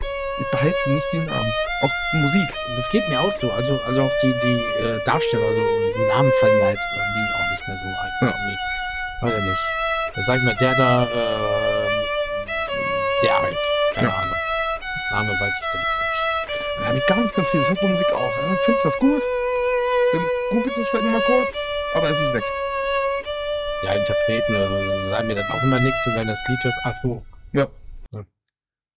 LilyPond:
\new Staff \with { instrumentName = "violin" } { \time 4/4 \tempo 4 = 71 cis''4. dis''8 f''4 dis''4 | d''2 ais'4 c''4 | f''4 fis''2 e''4 | fis''8 e''8 d''4.~ d''16 e''16 cis''4 |
d''8 e''4 fis''4 e''4 d''8~ | d''8 cis''8 d''8 cis''4 b'4.~ | b'8 cis''4 d''4 cis''4 d''8~ | d''2 e''4 fis''4 | }